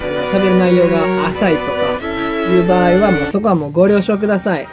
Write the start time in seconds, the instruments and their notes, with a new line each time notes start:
0.00 cello B3, viola F#4, violin B4 D5
0.64 cello F#3, violin C#5
0.98 violin A#4
1.34 cello B3, violin B4 D5
1.99 cello C#4, viola E4, violin A4 E5
2.66 viola D4, cello D4, violin F#5
3.00 viola C#4